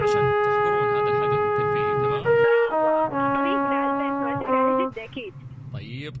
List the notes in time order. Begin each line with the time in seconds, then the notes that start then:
0.00 G#4
2.24 A#4
2.70 D#4
3.11 C#4
4.46 C4